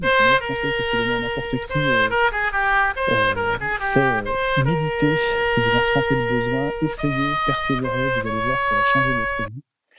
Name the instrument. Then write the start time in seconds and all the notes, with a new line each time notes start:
oboe
0.02 C5
0.40 A#4
1.69 C5
2.10 A#4
2.31 G#4
2.51 G4
2.96 C5
3.35 A#4
3.60 G#4
3.79 G4
4.25 C5
4.64 A#4
6.97 D#5
7.83 C5
8.24 C#5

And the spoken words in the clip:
Donc le meilleur conseil que je peux donner à n'importe qui, euh, euh, c'est euh, méditer si vous en ressentez le besoin, essayez, persévérez, vous allez voir, ça va changer votre vie.